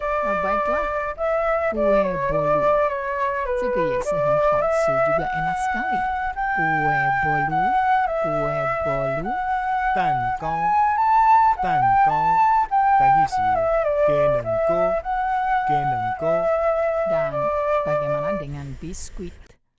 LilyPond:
\new Staff \with { instrumentName = "flute" } { \time 4/4 \tempo 4 = 104 d''2 e''4 d''8 cis''8 | d''4 cis''4 b'4 d''4 | e''4 fis''2 g''4~ | g''4 fis''4 e''2 |
fis''2 gis''4 a''4 | fis''8 g''8 a''4 g''4 fis''8 e''8 | d''4 e''4 fis''2 | e''2 d''2 | }